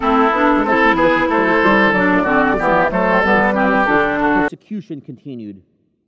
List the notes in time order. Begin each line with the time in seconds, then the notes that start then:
0.00 A3 C4 E4 A4
0.31 B3 D4
0.64 C4 E4 A4
0.94 B3 G#4 B4
1.29 A3 A4 C5
1.62 G3
1.92 F#3 D4 D5
2.23 D3 C4 F#4
2.58 E3 B3 G4
2.89 F#3 A3 A4 C5
3.23 G3 B3 B4
3.53 C4 G4
3.85 D3 D4 A4
4.20 F#4